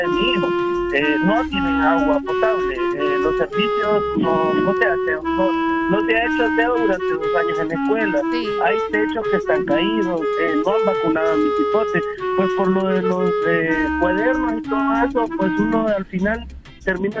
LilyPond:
\new Staff \with { instrumentName = "clarinet" } { \time 4/4 \tempo 4 = 121 f'2 dis'4 cis'4~ | cis'8 fis'4 f'8 fis'4 gis'4~ | gis'8 fis'2 e'4.~ | e'8 dis'4 e'8 fis'8 gis'4 cis'8 |
dis'8 e'8 gis'8 a'8 dis'8 gis'8 fis'8 e'8~ | e'8 gis'4 a'4 gis'4.~ | gis'8 fis'4. gis'16 a'16 gis'4 dis'8~ | dis'4. cis'4 dis'16 e'16 dis'4 | }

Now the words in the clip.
de mi hijo, eh, no tienen agua potable, eh, los servicios no, no se hace, no, no se ha hecho aseo durante dos años en la escuela, hay techos que están caídos, eh, no han vacunado a mis hipotes, pues por lo de los eh, cuadernos y todo eso, pues uno al final termina